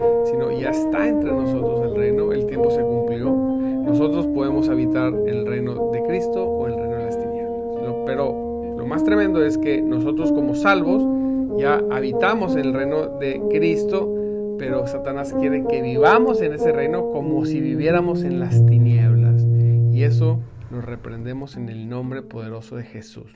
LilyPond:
\new Staff \with { instrumentName = "tuba" } { \time 4/4 \tempo 4 = 94 ais4 dis'8 d'8 c'8 ais8 gis4 | ais4 c'4 d'4 dis'4 | gis4 ais2.~ | ais2 dis'2 |
d'4 c'4 gis4 ais8 c'8 | cis'4 gis2 cis'4 | c'8 ais8 a4 ais4 dis4 | f4 ais,2. | }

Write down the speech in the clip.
sino ya está entre nosotros el reino, el tiempo se cumplió, nosotros podemos habitar en el reino de Cristo o en el reino de las tinieblas. pero lo más tremendo es que nosotros como salvos ya habitamos en el reino de Cristo, pero Satanás quiere que vivamos en ese reino como si viviéramos en las tinieblas. Y eso lo reprendemos en el nombre poderoso de Jesús.